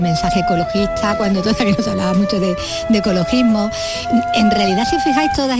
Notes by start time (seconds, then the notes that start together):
0.00 F5
0.65 E5
1.33 D5
2.68 E5
4.03 F5
4.68 G5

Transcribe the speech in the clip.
mensaje ecologista, cuando todavía nos hablaba mucho de, de ecologismo. En realidad, si os fijáis, todas